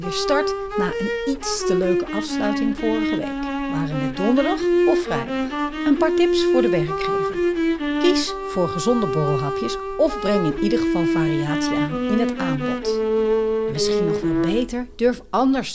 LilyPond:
\new Staff \with { instrumentName = "viola" } { \time 4/4 \tempo 4 = 131 g'4. gis'8 ais'4 gis'8 fis'8 | f'8 dis'8 cis'4 dis'4 cis'4~ | cis'8 c'8 cis'8 dis'8 f'4 ais8 c'8 | d'8 dis'8 f'2 g'4 |
f'8 e'8 d'4 g'2~ | g'2 gis'4 e'4~ | e'4 d'4 b4 c'8 b8 | a2 gis4 e4 | }